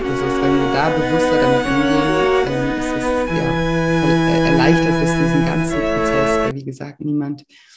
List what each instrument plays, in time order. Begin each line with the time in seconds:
0.00 cello A#3, viola C#4, violin F#4 F#5
0.84 cello B3, viola D#4, violin B4
1.62 cello A#3, viola C#4, violin C#5
2.07 viola F#4
2.45 cello B3, viola D#4, violin B4
3.25 cello E3, viola E4, violin G#5
5.69 cello A3, violin C#5 E5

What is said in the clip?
Das ist, wenn wir da bewusster damit umgehen, ähm, ist es ja äh, erleichtert es diesen ganzen Prozess, weil wie gesagt, niemand,